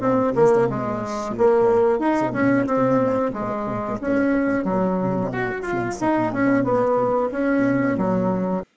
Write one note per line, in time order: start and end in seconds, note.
0.00 0.33 C4
0.35 0.68 A#3
0.69 1.35 G#3
1.37 1.99 A#3
1.99 2.32 D#4
2.33 2.66 C#4
2.66 3.32 C4
3.33 3.99 G#3
4.00 4.64 C#4
4.64 5.30 F#3
5.32 5.61 F#4
5.61 5.94 F4
6.00 6.33 D#4
6.33 6.64 C#4
6.64 7.29 B3
7.31 7.97 C#4
7.97 8.63 F#3